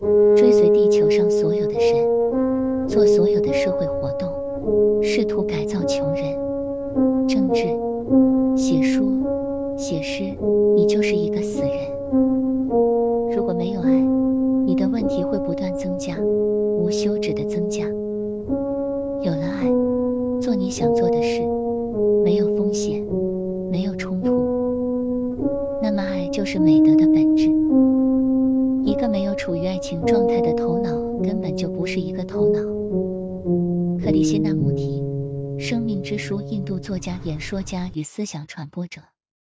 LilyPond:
\new Staff \with { instrumentName = "tuba" } { \time 4/4 \tempo 4 = 52 gis4. ais8 c'8 gis8 cis'4 | gis4 cis'4 c'8 ais8 c'4 | cis'4 gis4 cis'8 c'8 ais4 | c'4 cis'4 gis2 |
cis'4 b4 ais4 gis4 | fis4 b4 cis'4 dis'4 | c'4 cis'4 ais4 fis4 | gis8 fis8 f8 dis8 cis2 | }